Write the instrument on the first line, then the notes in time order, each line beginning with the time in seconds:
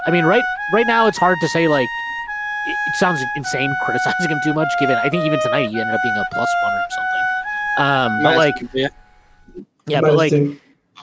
clarinet
0.00 F#5
0.56 G#5
1.15 A#5
2.26 G#5
3.43 F#5
4.58 F5
5.11 D#5
5.72 F#5
6.31 F5
6.89 F#5
7.43 G#5
8.03 F#5